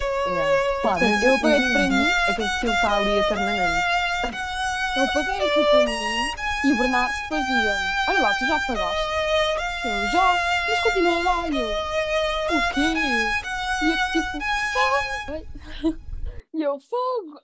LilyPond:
\new Staff \with { instrumentName = "violin" } { \time 4/4 \tempo 4 = 125 cis''2 gis''4 fis''4 | f''4 fis''8 f''8 dis''4 f''4~ | f''4 fis''2~ fis''16 d''8.~ | d''16 ais''4 gis''2 g''8.~ |
g''2~ g''16 dis''4.~ dis''16 | f''1 | dis''2 f''8 fis''8 gis''4 | fis''2 gis''2 | }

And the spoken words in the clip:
Yeah. Pá, Portanto, mas eu apaguei para mim. É que aquilo está ali eternamente. Eu apaguei aquilo para mim e o Bernardo depois diga-me: Olha lá, tu já apagaste? Eu já, mas continua lá. E eu: O quê? E eu tipo: Fogo! E eu: Fogo!